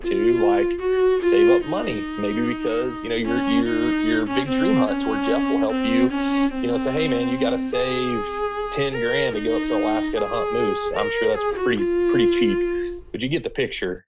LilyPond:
\new Staff \with { instrumentName = "viola" } { \time 4/4 \tempo 4 = 148 f'2 fis'4 f'4 | dis'1 | cis'4 dis'4. cis'8 c'4 | cis'2 c'4 cis'4 |
c'2. gis'4~ | gis'2 ais'4 dis'4~ | dis'4 gis'2 ais'4 | gis'8 fis'8 f'2. | }